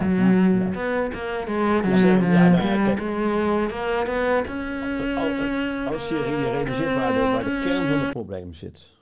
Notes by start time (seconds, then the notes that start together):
0.00 F#3
0.74 B3
1.13 A#3
1.47 G#3
1.83 F#3
2.20 F3
2.60 G3
2.99 G#3
3.70 A#3
4.06 B3
4.47 C#4
5.92 A#3
6.68 C4
7.41 C#4